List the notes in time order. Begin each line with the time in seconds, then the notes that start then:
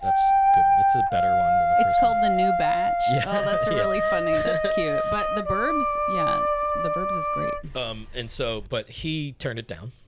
0.00 G5
1.09 F5
3.26 D#5
5.44 D5